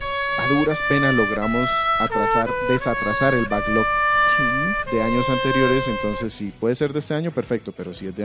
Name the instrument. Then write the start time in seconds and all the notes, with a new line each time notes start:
oboe
0.00 C#5
0.68 D5
1.41 E5
2.09 A4
2.45 B4
2.80 C#5
3.49 D5
4.86 C5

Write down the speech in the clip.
a duras penas logramos atrasar, desatrasar el backlog Sí. de años anteriores, entonces si puede ser de este año, perfecto, pero si es de